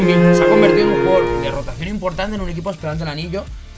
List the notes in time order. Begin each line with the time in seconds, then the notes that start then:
0.00 F3 F4 G#4 C5
0.38 D#3
0.79 C#3 A#4
1.14 A#2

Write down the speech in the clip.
se ha convertido en un jugador de rotación importante en un equipo aspirante al anillo